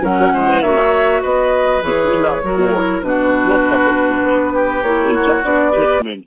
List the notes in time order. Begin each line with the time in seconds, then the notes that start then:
0.00 F#3 C#4 A#4 F#5
0.33 G#3 C5
0.61 A#3 F#4 C#5 E5
1.21 B3 B4 D#5
1.81 E3 G#4 C#5
2.43 F#3 F#4 A#4
2.73 E4
3.02 B2 D4 F#4 B4
4.22 B3
4.53 G4
4.82 A#3 E4 C#5
5.13 F#4
5.43 B3 D4 D5
5.72 G4 B4